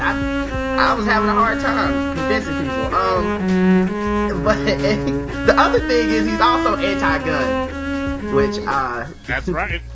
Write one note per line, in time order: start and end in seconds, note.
0.00 0.48 C#4
0.49 0.97 C4
0.98 1.46 G#3
1.46 2.16 C#4
2.16 2.40 C4
2.44 2.65 C#4
2.65 2.89 C4
2.93 3.17 A#3
3.17 3.39 G#3
3.39 3.87 F#3
3.88 4.32 G#3
4.32 5.28 C#3
5.32 5.78 C#4
5.78 6.26 D#4
6.26 6.73 E4
6.73 7.20 C#4
7.20 7.68 C4
7.70 8.18 C#4
8.20 8.68 G#3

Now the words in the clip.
I I was having a hard time convincing people. Um, but the other thing is he's also anti-gun, which uh That's right.